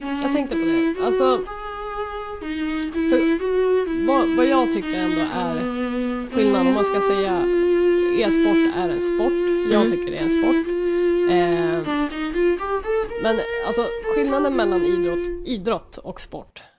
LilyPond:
\new Staff \with { instrumentName = "viola" } { \time 4/4 \tempo 4 = 124 cis'4 e'4 fis'4 gis'4~ | gis'4 dis'4 e'4 fis'4 | e'2 dis'4 b4~ | b4 c'4 g'4 f'4~ |
f'4 e'4 f'2~ | f'4 e'4 f'2~ | f'8 d'8 dis'8 f'8 g'8 a'8 ais'4~ | ais'4 a'8 g'8 f'2 | }